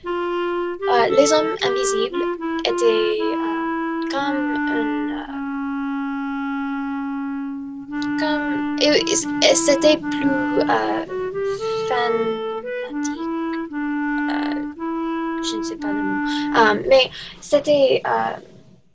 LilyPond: \new Staff \with { instrumentName = "clarinet" } { \time 4/4 \tempo 4 = 114 f'4. g'8 a'4 g'4 | f'8 e'8 f'4 e'2 | d'2 cis'2~ | cis'2. d'4~ |
d'4 e'8 d'8 e'4 d'4~ | d'8 e'8 fis'8 g'8 a'2 | b'8 d'8 e'4 d'2 | e'2 d'2 | }